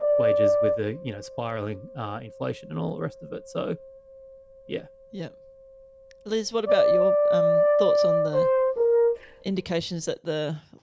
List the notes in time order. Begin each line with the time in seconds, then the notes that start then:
0.00 D5
0.83 C5
6.66 D5
8.33 C5
8.76 A#4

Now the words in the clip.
wages with the you know spiraling uh, inflation and all the rest of it. So, yeah, yeah, Liz, what about your um, thoughts on the indications that the